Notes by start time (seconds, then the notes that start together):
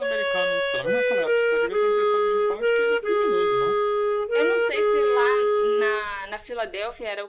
0.00 C#5
0.84 B4
1.25 A#4
1.70 G#4
2.59 A#4
3.02 G#4
4.28 A#4
4.73 G#4